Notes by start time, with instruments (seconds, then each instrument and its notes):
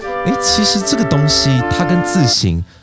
0.00 bassoon B3, clarinet G4, oboe D5, flute F5
0.79 bassoon C#4, oboe A4, flute E5
1.56 bassoon D4, clarinet F4, flute F5